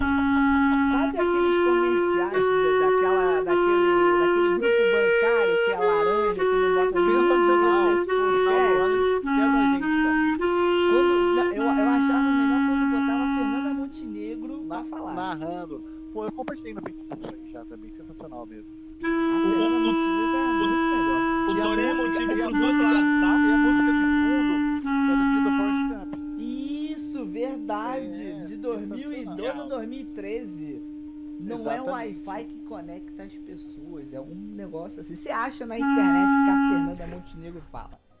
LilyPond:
\new Staff \with { instrumentName = "clarinet" } { \time 4/4 \tempo 4 = 52 cis'4 f'4 fis'4 f'4 | ais'4 gis'8 fis'8 f'4 fis'4 | cis'8 dis'8 f'4 cis'2 | dis'1~ |
dis'8 e'2. d'8~ | d'4. cis'4 d'4.~ | d'1~ | d'2. cis'4 | }